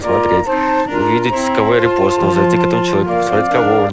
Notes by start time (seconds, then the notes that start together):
0.00 A#3 F4 D5 A#5
0.44 C4 D#4 C5 A5
0.86 D4 F4 A#4 A#5
1.29 C4 E4 C5
1.75 F4 A5
2.21 F3
3.05 A#3 D5 F5
3.28 C4
3.49 D4 A#4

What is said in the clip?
смотреть, увидеть, кого я репостнул, зайти к этому человеку, посмотреть, кого он